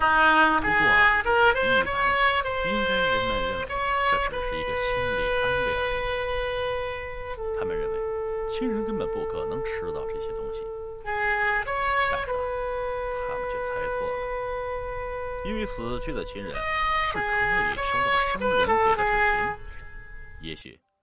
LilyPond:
\new Staff \with { instrumentName = "oboe" } { \time 4/4 \tempo 4 = 98 dis'4 gis'4 ais'8 c''8 cis''4 | c''2 cis''4 b'4~ | b'1 | a'1~ |
a'2 gis'4 cis''4 | b'1~ | b'2. dis''4 | gis'4 cis''4 b'8 a'8 gis'4 | }